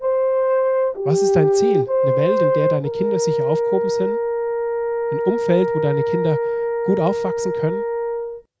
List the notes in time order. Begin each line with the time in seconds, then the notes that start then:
0.00 C5
0.95 G4
1.87 C5
2.83 A#4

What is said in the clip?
Was ist dein Ziel? Eine Welt, in der deine Kinder sicher aufgehoben sind? Ein Umfeld, wo deine Kinder gut aufwachsen können?